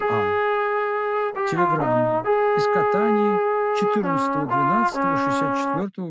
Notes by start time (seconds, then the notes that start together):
0.00 G#4
1.35 G4
1.57 F4
1.81 D#4
2.24 G#4
4.02 C#4
4.50 F4
4.93 C#4